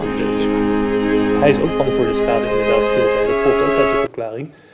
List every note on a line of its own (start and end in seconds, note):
0.00 1.67 G#2
0.00 2.46 C4
0.00 1.64 D#4
0.00 1.62 G#4
1.64 3.25 G#3
1.64 2.46 G#4
1.64 3.26 D#5
2.46 4.07 G#4
2.46 3.24 C5
3.24 4.06 C#4
3.24 4.06 C#5
3.24 4.07 E5